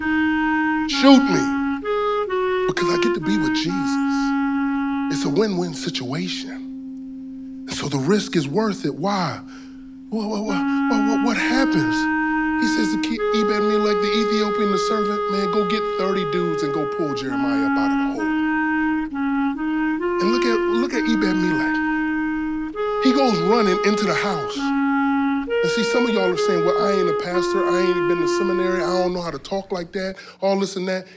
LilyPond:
\new Staff \with { instrumentName = "clarinet" } { \time 4/4 \tempo 4 = 66 dis'4 cis'4 gis'8 fis'8 f'8 dis'8 | cis'2 c'2~ | c'2.~ c'8 cis'8~ | cis'8 dis'2 gis'4.~ |
gis'2. cis'4 | dis'4 cis'8 dis'8 f'4 dis'4~ | dis'4 gis'2 cis'4 | ais'4 gis'4 f'2 | }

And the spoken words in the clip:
Shoot me. Because I get to be with Jesus. It's a win win situation. So the risk is worth it. Why? What, what, what, what happens he says to Ebed Melech the Ethiopian, the servant, man, go get 30 dudes and go pull Jeremiah up out of the hole. And look at, look at Ebed Melech. He goes running into the house. And see, some of y'all are saying, well, I ain't a pastor. I ain't been to seminary. I don't know how to talk like that, all this and that.